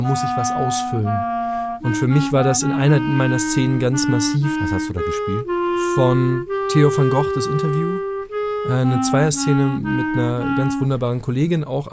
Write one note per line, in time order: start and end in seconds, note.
0.00 1.02 B3
1.02 1.80 A#3
1.80 2.06 D#4
2.06 2.32 C#4
2.33 2.58 B3
2.58 2.83 C#4
2.83 3.87 D#4
3.89 4.39 D4
4.39 4.91 D#4
4.93 5.44 G#4
5.44 6.46 F4
6.46 8.27 G4
8.29 8.78 G#4
8.78 9.30 C4
9.32 9.80 C#4
9.80 10.32 D#4
10.35 10.87 C#4